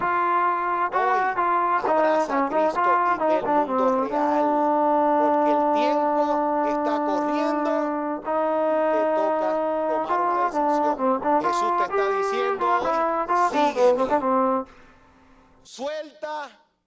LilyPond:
\new Staff \with { instrumentName = "trombone" } { \time 4/4 \tempo 4 = 131 f'2 fis'4 f'4 | dis'4 cis'8 dis'8 f'4 dis'8 d'8 | c'4 d'2.~ | d'1~ |
d'2 dis'2~ | dis'2 f'4 d'4 | c'8 d'8 f'4 g'4. f'8 | e'4 f'8 d'8 b8 c'16 d'16 c'4 | }